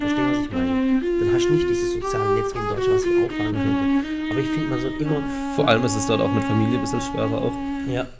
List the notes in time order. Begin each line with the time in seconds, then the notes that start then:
0.00 D4
0.52 C4
1.01 F4
2.01 G4
2.55 G#4
2.77 F#4
3.03 F4
3.30 D#4
3.54 C#4
4.03 D#4
5.04 C#4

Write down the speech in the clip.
Verstehst du, was ich meine? Dann hast du nicht dieses soziale Netz wie in Deutschland, was sich auffangen mhm. könnte. Aber ich finde, man sollte immer. Vor allem ist es dort auch mit Familie ein bisschen schwerer auch. Ja.